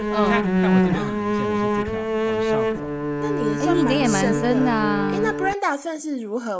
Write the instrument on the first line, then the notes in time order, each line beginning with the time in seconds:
cello
0.00 G#3
0.44 F#3
0.96 G#3
1.86 A3
2.75 D3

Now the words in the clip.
嗯，你看看我这边很明显的是这条往上走。那你的也蛮深的啊。哎，那 Brenda 算是如何？